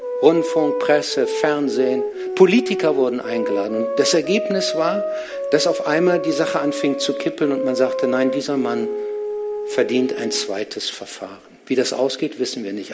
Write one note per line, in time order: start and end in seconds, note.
0.00 1.05 B4
1.07 1.60 A4
1.61 2.12 G#4
2.12 3.17 F#4
3.21 3.67 B4
3.67 4.20 C#5
4.22 5.28 D#5
5.29 7.39 C#5
7.41 8.46 C5
8.46 10.57 G#4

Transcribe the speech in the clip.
Rundfunk, Presse, Fernsehen, Politiker wurden eingeladen. Und das Ergebnis war, dass auf einmal die Sache anfing zu kippeln und man sagte, nein, dieser Mann verdient ein zweites Verfahren. Wie das ausgeht, wissen wir nicht.